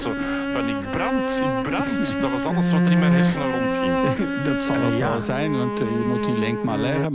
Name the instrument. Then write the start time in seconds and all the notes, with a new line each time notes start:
cello
0.00 C#4
0.84 C4
1.65 C#4
2.48 F3
3.33 C4
4.17 C#4
5.02 G#3
6.68 C#3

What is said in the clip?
zo van, ik brand, ik brand. Dat was alles wat er in mijn hersenen rondging. Dat zal Eh, ook ja. wel zijn, want eh, je moet die link maar leggen.